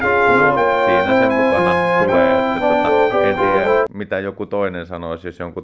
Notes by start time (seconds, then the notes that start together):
0.00 C#4 F4 G#4 F5
0.28 C4
0.54 A#3 C#5 G5
1.04 C4 E4 C5
1.29 G#5
1.56 F3 F4
2.07 C4 E4 G5
2.59 B3 D4 D5
2.85 A3 C5
3.10 B3 G4 D5
3.36 G3 F4 B4
3.62 A3 E4 C5